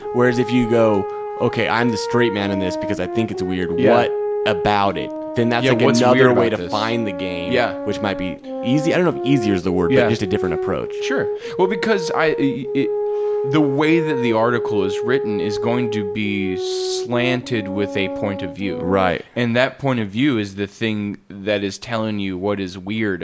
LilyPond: \new Staff \with { instrumentName = "horn" } { \time 4/4 \tempo 4 = 100 gis'2. ais'4 | dis'4 f'8 fis'8 gis'2 | dis'2. cis'4~ | cis'2 c'4 f'4 |
gis'4 fis'4 gis'4 ais'4~ | ais'4 gis'2 ais'4 | gis'2. fis'4~ | fis'8 f'8 cis'2 b4 | }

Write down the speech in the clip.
Whereas if you go, okay, I'm the straight man in this because I think it's weird. Yeah. What about it? Then that's Yeah, like another way to this? find the game. Yeah. Which might be easy. I don't know if easier is the word, Yeah. but just a different approach. Sure. Well, because I, it, the way that the article is written is going to be slanted with a point of view. Right. And that point of view is the thing that is telling you what is weird